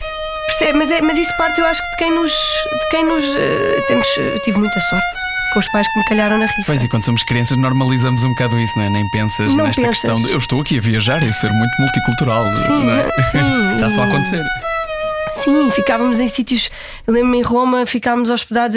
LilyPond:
\new Staff \with { instrumentName = "violin" } { \time 4/4 \tempo 4 = 117 dis''2 f''2 | dis''2 cis''2~ | cis''4 f''4 fis''4 a''4 | gis''4 ais''2.~ |
ais''1~ | ais''4. gis''8 fis''2 | e''4 dis''8 e''8 fis''4 gis''4 | fis''8 e''8 dis''4 cis''2 | }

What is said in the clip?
Percebe? Mas, é, mas isso parte, eu acho de quem nos. De quem nos eh, temos, eh, tive muita sorte com os pais que me calharam na rifa. Pois e quando somos crianças normalizamos um bocado isso, não é? Nem pensas Não nesta pensas. questão de eu estou aqui a viajar e ser muito multicultural, Sim, não é? sim, Está só a acontecer. Sim, ficávamos em sítios. Eu lembro-me em Roma, ficávamos hospedados.